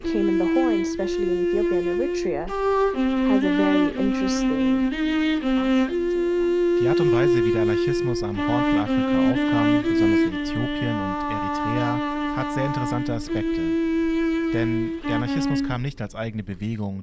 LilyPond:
\new Staff \with { instrumentName = "viola" } { \time 4/4 \tempo 4 = 122 e'2 f'2~ | f'4 g'4 c'4 d'4 | c'2 dis'4 c'4 | f'1~ |
f'4 d'4 c'4 d'4 | e'4 d'2.~ | d'2. e'4~ | e'2~ e'8 d'8 cis'4 | }